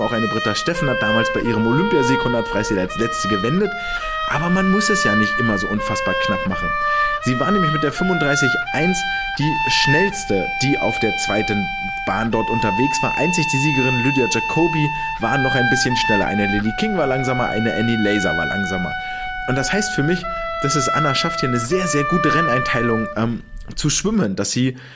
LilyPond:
\new Staff \with { instrumentName = "oboe" } { \time 4/4 \tempo 4 = 83 dis''4 c''4 ais'2 | dis''4 f''8 dis''8 d''2 | c''4 d''4 dis''4 f''4 | g''4 a''4 g''2~ |
g''4 a''2.~ | a''4 g''4 a''8 g''8 fis''4~ | fis''1 | e''2 d''2 | }